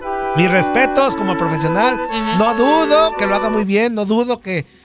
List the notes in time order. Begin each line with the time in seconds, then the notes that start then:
0.00 E4 G4 B4 G5
0.54 D4 F#4
1.04 C#4 E4 A4 A5
1.58 B3 B4
2.07 A3 A4 C#5
2.62 G4
3.10 B3 F#4 D5